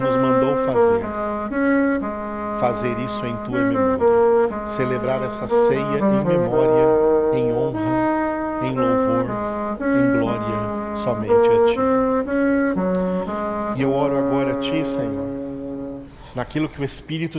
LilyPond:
\new Staff \with { instrumentName = "bassoon" } { \time 4/4 \tempo 4 = 120 c'4. ais8 gis4 cis'4 | gis2. cis'8 c'8 | ais4 gis2 ais8 gis8 | g8 f8 dis2~ dis8 dis'8~ |
dis'4. c'4 gis4 cis'8~ | cis'8 gis2 ais4 c'8~ | c'8 cis'4 fis4 gis4 cis8~ | cis1 | }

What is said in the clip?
nos mandou fazer. Fazer isso em tua memória. Celebrar essa ceia em memória em honra, em louvor, em glória somente a Ti. E eu oro agora a Ti, Senhor, naquilo que o Espírito